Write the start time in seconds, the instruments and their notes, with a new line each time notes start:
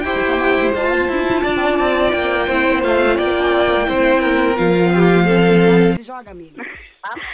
0.00 cello E4, viola G4, violin C5 G5
0.74 cello F4, viola F4, violin A5
1.08 cello E4
1.43 cello D4, violin D5
1.79 cello C4
2.10 cello A#3, violin G5
2.46 cello C4, viola E4, violin C5
2.82 cello A3, viola F4, violin F5
3.16 cello A#3, violin D5 G5
3.84 cello C4, viola E4, violin C5
4.20 violin A#4
4.56 cello F3, viola F4, violin F5
4.94 violin G4
5.25 viola C4, violin A4